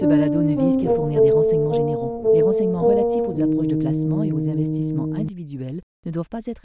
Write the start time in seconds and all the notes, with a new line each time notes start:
0.00 D4
0.56 C4
0.85 A#3
1.14 A3
1.69 A#3
2.22 A3
2.80 A#3
3.34 D#3